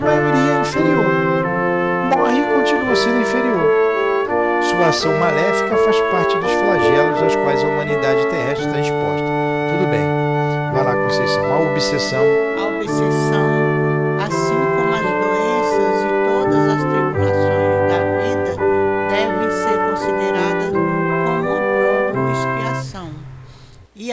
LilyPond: <<
  \new Staff \with { instrumentName = "trumpet" } { \time 4/4 \tempo 4 = 84 a'4 c''4 a'4 d''4~ | d''4 cis''4 d''4 e''4 | cis''4 d''4 e''2 | fis''2. d''4 |
e''2 d''2 | c''2 b'4 a'4 | g'2 b'4 a'4 | b'4 c''4 d''4 c''4 | }
  \new Staff \with { instrumentName = "horn" } { \time 4/4 f'4 g'4 f'2 | ais'4 a'8 g'8 f'4 ais'4 | a'8 g'8 f'4 ais'4 a'4~ | a'2. b'4~ |
b'4 a'8 e'8 fis'2 | g'4 a'4. g'4 fis'8 | d'2 g'4 a'4 | g'1 | }
  \new Staff \with { instrumentName = "trombone" } { \time 4/4 d'4 c'2 d'4 | e'2 d'4 g'4 | e'4 d'2 cis'4 | d'1~ |
d'4 cis'4 a2 | e'4 d'2~ d'8 c'8 | b2 d'2~ | d'4 g8 e'8 b4 e'4 | }
  \new Staff \with { instrumentName = "tuba" } { \time 4/4 d4 e4 f4 ais8 a8 | g4 a4 ais4 g4 | a4 ais8 a8 g4 a4 | d2. g4~ |
g4 a4 d2 | e4 fis4 g4 d4 | g,2 g4 fis4 | g8 f8 e4 g4 c4 | }
>>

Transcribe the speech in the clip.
maioria é inferior. Morre e continua sendo inferior. Sua ação maléfica faz parte dos flagelos aos quais a humanidade terrestre está exposta. Tudo bem. Vai lá, Conceição. A obsessão. A obsessão, assim como as doenças e todas as tribulações da vida, devem ser consideradas como uma prova ou expiação e